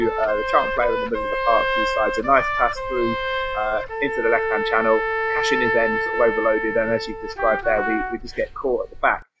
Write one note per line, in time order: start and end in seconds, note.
0.00 0.27 A4
0.27 0.80 C5
0.80 1.08 B4
1.13 2.22 C5
2.22 2.75 D5
2.75 3.86 C5
3.89 7.35 A4
7.35 7.62 G4
7.62 8.18 F#4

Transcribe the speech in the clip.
uh, the Charlton player in the middle of the park who sides a nice pass through uh, into the left hand channel. Cashin is then sort of overloaded, and as you've described there, we, we just get caught at the back.